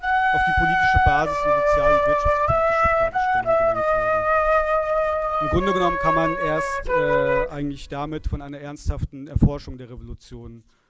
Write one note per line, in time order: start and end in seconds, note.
0.00 1.24 F#5
1.24 2.47 D5
2.47 3.09 E5
3.12 3.43 F#5
3.44 3.74 E5
3.74 5.59 D#5
5.59 6.82 C#5
6.87 7.49 B4